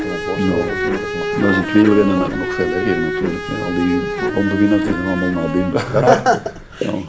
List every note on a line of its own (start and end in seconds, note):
0.00 0.68 G#4
0.68 0.92 F#4
0.95 1.40 G#4
1.40 1.63 F4
1.63 1.86 D#4
1.88 2.31 C#4
2.31 3.24 F#4
3.26 4.18 G#4
4.18 4.28 F#4
4.28 4.86 D#4
4.91 5.33 F4
5.33 5.80 C#4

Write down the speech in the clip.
kan me voorstellen, Ja. dat is niet altijd makkelijk. Dat is in het wielrennen nog veel erger natuurlijk. Hè. Al die rondewinnaars die zijn allemaal nadien bestraft. ja,